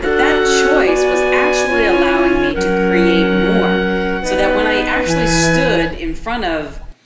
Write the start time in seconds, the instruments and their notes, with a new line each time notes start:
0.00 cello D4, viola F#4, clarinet A4, oboe F#5
0.43 cello C#4
0.85 cello B3, clarinet D5, oboe G#5
1.69 cello C#4, viola F4, clarinet C#5
2.53 cello F#3, viola C#4, clarinet A#4, oboe F#5
4.21 cello B3, viola D#4, clarinet B4
5.05 cello E3, viola E4, oboe G#5